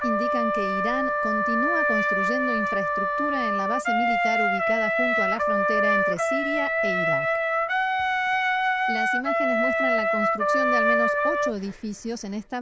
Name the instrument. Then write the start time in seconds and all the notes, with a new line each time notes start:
trumpet
0.00 D5
3.84 F5
4.59 E5
5.38 D5
6.17 E5
7.69 F#5
9.24 E5
10.39 D5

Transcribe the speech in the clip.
indican que Irán continúa construyendo infraestructura en la base militar ubicada junto a la frontera entre Siria e Irak. Las imágenes muestran la construcción de al menos ocho edificios en esta